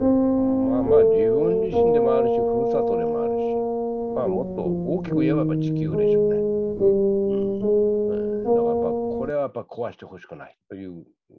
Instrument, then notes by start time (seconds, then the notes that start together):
tuba
0.00 C4
0.86 A3
1.72 A#3
4.23 F#3
4.64 F3
5.06 D#3
5.92 G#3
6.79 G3
7.61 G#3
8.45 A#3